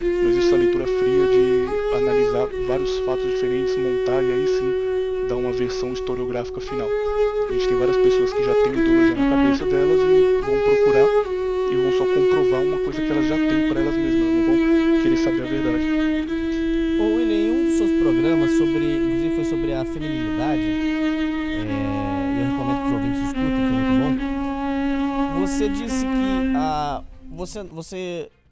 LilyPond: \new Staff \with { instrumentName = "viola" } { \time 4/4 \tempo 4 = 72 f'4 fis'4 gis'4 fis'4~ | fis'1 | gis'4 fis'4 gis'8 e'8 cis'8 fis'8~ | fis'8 gis'4 fis'2 dis'8~ |
dis'8 e'2 dis'4 e'8~ | e'1 | dis'2 cis'2 | c'4 cis'2 c'4 | }